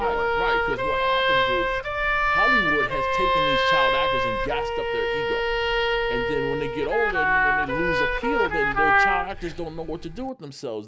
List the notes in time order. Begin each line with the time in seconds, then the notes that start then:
0.00 A#4
0.77 C5
1.83 D5
2.89 C5
4.49 A#4
6.90 G#4
7.13 F#4
7.67 B4
8.22 A#4
8.50 G#4
8.74 G4